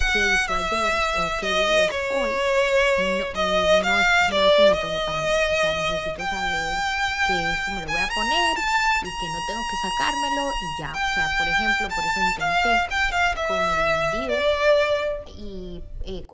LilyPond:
\new Staff \with { instrumentName = "violin" } { \time 4/4 \tempo 4 = 126 fis''4 e''2 dis''4 | cis''2. dis''4 | f''4 d''4 dis''2~ | dis''4 g''2.~ |
g''8 gis''8 ais''4 a''4 ais''4~ | ais''2. g''4~ | g''4 a''4 f''4 g''8 f''8 | e''2 d''2 | }